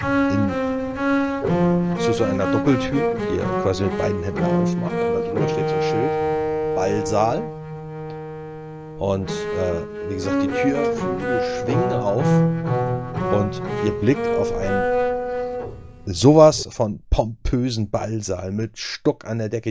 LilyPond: \new Staff \with { instrumentName = "double bass" } { \time 4/4 \tempo 4 = 123 cis'4 c'4 cis'4 f4 | ais8 c'8 cis'8 c'8 ais8 gis8 fis4 | gis4 f4 ais4 dis4~ | dis1~ |
dis2. gis4~ | gis4 cis'8 b8 ais8 fis8 b4 | b,4 e4 b,4 fis4 | gis4 ais4 b2 | }